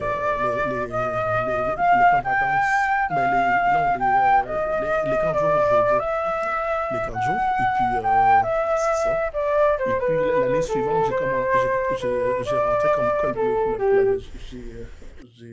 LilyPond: \new Staff \with { instrumentName = "flute" } { \time 4/4 \tempo 4 = 135 d''2 dis''2 | f''4 g''2 f''4~ | f''4 g''4 dis''2 | d''4. e''2~ e''8 |
fis''2 g''4 e''4~ | e''4 d''4 c''8 b'4. | a'4 c''2 b'4 | d''2 a'4 g'4 | }